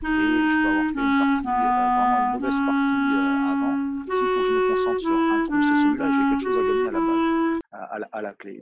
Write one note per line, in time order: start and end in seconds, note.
0.02 0.94 D#4
0.94 1.41 C#4
1.43 2.38 B3
2.39 4.05 C#4
4.07 5.01 F#4
5.01 5.47 E4
5.47 5.95 D4
5.95 6.41 C#4
6.41 6.89 F#4
6.90 7.61 E4